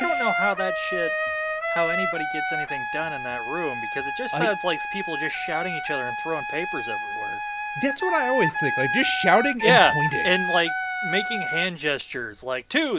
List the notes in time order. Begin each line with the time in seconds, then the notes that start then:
0.00 F5
0.56 D#5
1.60 E5
2.14 F#5
2.67 G#5
5.33 F#5
5.84 G#5
7.99 A5
8.53 G#5
9.00 F#5
9.59 A5
10.10 G#5
10.64 F#5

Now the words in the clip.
don't know how that shit, how anybody gets anything done in that room because it just I- sounds like people just shouting each other and throwing papers everywhere. That's what I always think. Like just shouting yeah, and pointing. and like making hand gestures, like two,